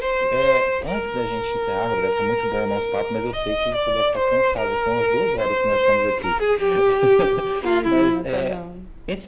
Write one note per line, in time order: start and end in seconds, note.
0.00 0.82 C5
0.86 3.33 A#4
3.33 3.74 D#5
3.74 4.15 D5
4.15 4.56 C5
4.56 5.38 A#4
5.38 6.20 C5
6.22 6.39 A#4
6.39 6.60 G#4
6.60 7.62 G4
7.64 7.83 F4
7.83 8.24 E4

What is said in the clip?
É, antes da gente encerrar, Gabriela, está muito bom o nosso papo, mas eu sei que você deve estar tá cansado. Já tem umas duas horas que nós estamos aqui. Imagina, mas é, esse